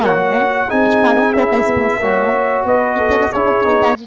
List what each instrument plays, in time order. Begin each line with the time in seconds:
0.00 tuba A#3, trombone F#4, horn C#5, trumpet F#5
0.67 tuba C4, trombone D#4, horn G#4, trumpet G#5
1.32 tuba C#4, trombone E4, trumpet E5
1.66 tuba B3
1.98 tuba A#3, trombone F#4, horn C#5
2.64 tuba B3, horn B4, trumpet D#5
2.98 horn A4
3.30 tuba C#4, trombone E4, horn G#4, trumpet C#5
3.64 tuba B3, trombone D#4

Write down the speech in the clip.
ar. Né? A gente parou um pouco a expansão e teve essa oportunidade